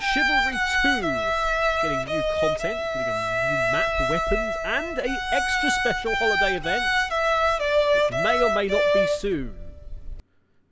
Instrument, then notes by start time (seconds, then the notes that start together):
violin
0.00 G5
0.52 F#5
1.02 E5
2.07 D#5
2.59 E5
5.04 F#5
6.05 G5
6.63 F#5
7.10 E5
7.59 D5
8.11 E5
8.68 D5